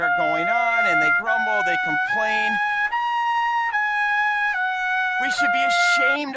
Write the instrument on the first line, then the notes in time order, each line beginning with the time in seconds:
trumpet
0.00 F5
1.25 F#5
2.07 G#5
2.91 A#5
3.72 G#5
4.53 F#5
5.36 F5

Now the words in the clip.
are going on, and they grumble, they complain. We should be ashamed